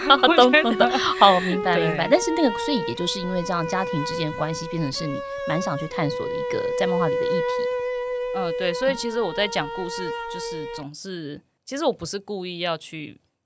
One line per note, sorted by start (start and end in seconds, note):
0.00 1.48 F#4
1.50 1.99 G#4
1.99 2.96 A#4
2.96 4.92 B4
4.94 5.91 C#5
5.91 8.85 B4
8.85 10.82 A#4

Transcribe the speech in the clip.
懂懂懂，好，明白明白。但是那个，所以也就是因为这样，家庭之间的关系变成是你蛮想去探索的一个在漫画里的议题。嗯，对，所以其实我在讲故事，就是总是，其实我不是故意要去